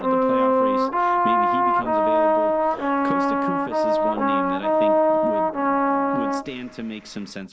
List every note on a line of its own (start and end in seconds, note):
0.00 0.91 C4
0.91 1.84 F4
1.85 2.77 D#4
2.78 3.70 C#4
3.70 4.16 D#4
4.17 4.62 C#4
4.62 5.53 D#4
5.53 6.45 C#4